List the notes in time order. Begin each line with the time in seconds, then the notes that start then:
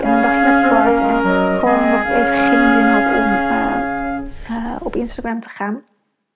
0.00 C#3 C#4 G#4 F5
0.41 C#4
0.61 C4
0.84 A#3 A#4
1.01 G#3
1.23 F#3 D#5
1.63 G#3 C4 G#4
2.03 C#3 C#4 F5